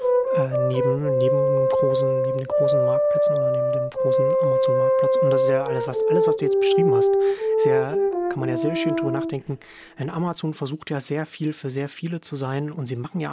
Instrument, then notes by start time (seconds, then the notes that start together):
horn
0.00 B4
0.23 C5
0.51 D5
0.73 B4
1.02 C5
2.49 D5
3.94 C5
5.65 A#4
5.92 A4
6.38 G4
7.37 A4
7.90 G4
8.11 F4
8.37 E4